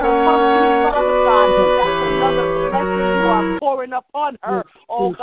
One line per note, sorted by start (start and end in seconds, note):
0.00 0.91 A#3
0.00 0.90 C#4
0.00 0.92 C#5
0.00 0.91 F#5
0.91 1.82 B3
0.91 1.82 F#4
0.91 2.70 B4
0.91 1.80 D5
1.82 2.70 E3
1.82 2.72 G4
1.82 3.59 C#5
2.70 3.59 F#3
2.70 3.59 A#4
2.76 3.17 F#4
3.17 3.59 E4